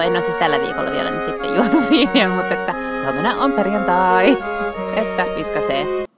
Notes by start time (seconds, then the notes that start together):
0.00 A#3 A#4 C#5 F#5
0.69 C4 G#4 D#5
1.36 C#4 C#5 F5
2.03 F#3 A#4 F#5
2.68 C4 G#4 D#5 G#5
3.35 C#4 C#5 F5
3.72 C4
4.06 A#3 F#4 F#5
4.38 G#3 G#4 F5
4.72 F#3 A#4 D#5
5.38 G#3 G#4 C5
5.72 F#4